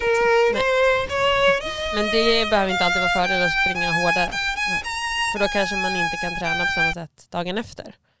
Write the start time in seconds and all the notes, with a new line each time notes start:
0.00 A#4
0.53 C5
1.09 C#5
1.60 D#5
2.68 F5
3.23 G5
3.75 G#5
4.31 G5
4.56 G#5
4.84 A#5
5.36 G#5
6.44 G5